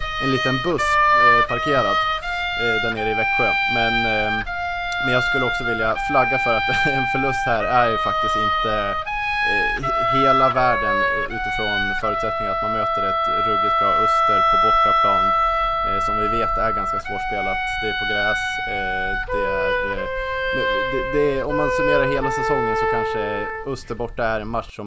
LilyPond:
\new Staff \with { instrumentName = "oboe" } { \time 4/4 \tempo 4 = 81 dis''4 d''4 dis''4 f''4 | g''2 f''2 | g''2~ g''16 dis''4.~ dis''16~ | dis''16 gis''4 e''4 cis''4 fis''8.~ |
fis''16 e''2.~ e''8.~ | e''2. fis''4~ | fis''2 b'4 c''4~ | c''4 b'4 a'2 | }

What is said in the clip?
en liten buss parkerad där nere i Växjö. Men ehm, men jag skulle också vilja flagga för att en förlust här är ju faktiskt inte eh, hela världen eh, utifrån förutsättningar att man möter ett ruggigt bra Öster på bortaplan eh, som vi vet är ganska svårspelat. Det är på gräs, det är det, det, om man summerar hela säsongen så kanske Öster borta är en match som